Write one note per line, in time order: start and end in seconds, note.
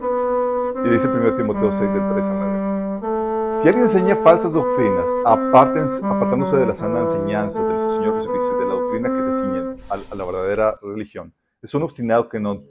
0.00 0.73 B3
0.73 1.48 C4
1.53 3.00 G3
3.00 4.50 A3
4.51 5.26 B3
5.26 6.00 C4
6.00 6.36 G3
6.36 6.74 F#3
6.77 7.52 E3
7.52 8.24 A3
8.24 8.99 B3
9.00 9.75 C4